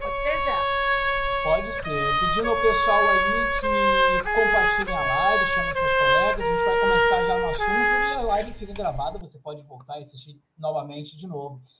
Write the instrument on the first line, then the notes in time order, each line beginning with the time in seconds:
oboe
0.00 C#5
1.83 D#5
2.43 C#5
3.62 C5
4.24 G#4
4.87 C#5
5.74 C5
6.39 A#4
7.58 G#4